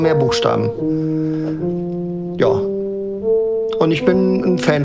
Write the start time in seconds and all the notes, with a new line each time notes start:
0.01 A#3
0.77 D#3
1.60 F3
2.41 G3
3.21 A3
3.99 B3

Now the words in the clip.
mehr Buchstaben. Ja. Und ich bin ein Fan